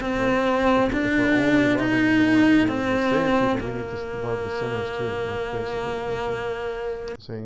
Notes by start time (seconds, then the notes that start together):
0.00 C4
0.92 D4
1.79 D#4
2.68 C4
3.59 A#3